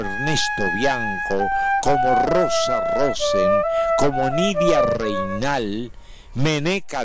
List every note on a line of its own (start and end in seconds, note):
0.00 1.35 G#5
1.37 1.82 G5
1.83 2.25 F#5
2.25 3.16 E5
3.19 3.63 D5
3.63 4.08 E5
4.10 4.30 F#5
4.30 4.53 E5
4.53 4.98 D5
4.98 5.44 C#5